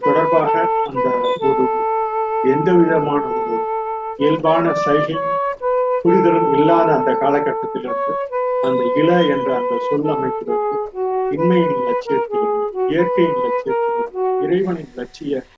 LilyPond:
\new Staff \with { instrumentName = "saxophone" } { \time 4/4 \tempo 4 = 132 b'4 a'4 b'4 a'4~ | a'1~ | a'4~ a'16 b'8 cis''8 d''4 cis''8.~ | cis''16 b'4 a'2~ a'8.~ |
a'4~ a'16 cis''4 b'4.~ b'16~ | b'2 a'4 gis'4 | fis'4 b'4. ais'8 gis'4 | fis'8 b'4. ais'4 fis'4 | }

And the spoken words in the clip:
தொடர்பாக அந்த ஒரு எந்த விதமான ஒரு இயல்பான சைகை புரிதலும் இல்லாத அந்த காலகட்டத்திலிருந்து அந்த இள என்ற அந்த சொல் அமைப்பிலிருந்து இன்மையின் லட்சியத்திலிருந்து இயற்கையின் லட்சியத்திலிருந்து இறைவனின் லட்சிய